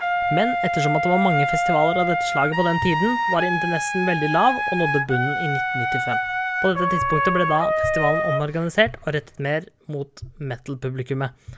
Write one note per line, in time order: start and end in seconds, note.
0.00 2.52 F5
2.52 3.36 A#5
3.38 5.07 G#5
5.08 6.75 F#5
6.75 7.59 C#5
7.60 8.44 D#5